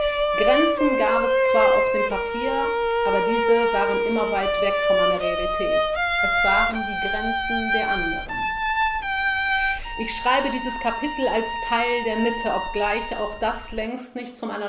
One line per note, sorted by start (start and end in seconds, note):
0.00 0.77 D5
0.77 2.10 C5
2.10 4.41 A#4
4.42 5.19 D5
5.19 5.95 D#5
5.95 6.72 F5
6.74 8.28 G5
8.28 9.01 A5
9.01 9.78 G5
9.83 13.86 A#5